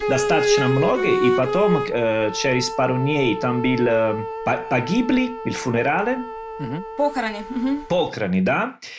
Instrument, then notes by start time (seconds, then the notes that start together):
violin
0.00 G#4
0.95 F#4
1.43 G#4
1.90 A4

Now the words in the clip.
Достаточно много. И потом, э, через пару дней, там был э, погибли, il funerale, Угу. Похороны. Угу. Похороны, да.